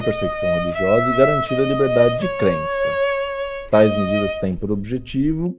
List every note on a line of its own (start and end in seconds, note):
0.00 0.74 D#5
0.74 1.47 E5
1.47 2.21 D#5
2.21 3.69 C#5
3.73 4.47 D#5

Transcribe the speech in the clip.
perseguição religiosa e garantir a liberdade de crença. Tais medidas têm por objetivo